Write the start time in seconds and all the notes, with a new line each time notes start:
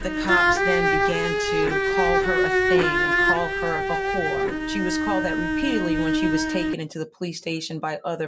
0.00 D#4
0.28 F4
0.56 G4
1.11 G#4
1.70 G4
2.24 F#4
2.82 F4
3.35 G4
4.49 D#4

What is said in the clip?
The cops then began to call her a thing and call her a whore. She was called that repeatedly when she was taken into the police station by other